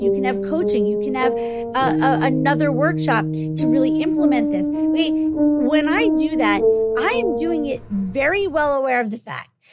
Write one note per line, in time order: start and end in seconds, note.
0.00 0.59 G3
0.59 1.18 G#3
1.19 1.79 A#3
1.81 3.58 D#3
3.58 4.16 D#4
4.16 4.73 D4
4.73 5.32 D#4
5.35 5.95 D4
5.96 6.55 D#4
6.58 7.12 A3
7.12 7.71 A#3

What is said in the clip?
You can have coaching. You can have uh, uh, another workshop to really implement this. Okay. When I do that, I am doing it very well aware of the fact